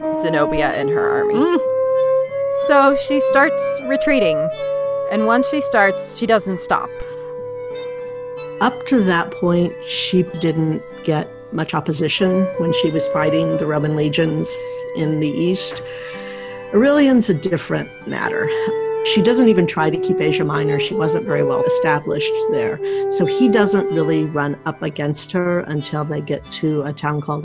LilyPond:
\new Staff \with { instrumentName = "horn" } { \time 4/4 \tempo 4 = 79 dis'4 gis'4 c''4 cis''4 | c''8 cis''8 dis''4 cis''2 | b'1~ | b'1 |
cis''8 b'8 cis''4 b'2~ | b'1 | a'2 fis'4 gis'8 a'8 | b'4 a'4 g'2 | }